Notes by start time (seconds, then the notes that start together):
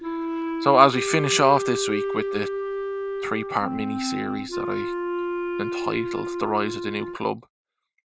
0.00 E4
0.90 G4
3.59 C4
4.48 F4